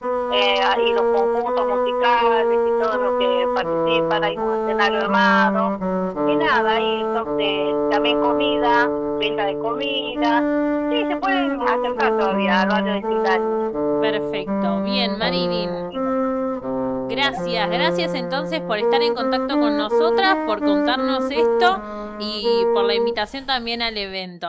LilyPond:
\new Staff \with { instrumentName = "bassoon" } { \time 4/4 \tempo 4 = 83 b4 ais4 b4 ais4 | b4 e4 a4 g4 | fis8 d8 a4 d2~ | d2 d'4. cis'8 |
b8 a8 g4 a4 d4 | g4 f4 c'4 c4 | f2 ais8 c'8 d'8 ais8 | dis'8 d'8 c'8 ais8 gis4 ais4 | }